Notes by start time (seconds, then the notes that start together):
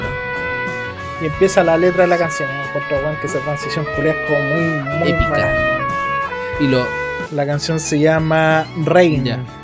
0.00 B4
0.96 C#5
3.84 D#5
4.85 E5
5.31 D#5
5.78 C#5
6.29 B4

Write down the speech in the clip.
Claro. Y empieza la letra de la canción. Encuentro, weón, que esa transición culia es como muy, muy Épica. Y lo, La canción se llama Rain Ya.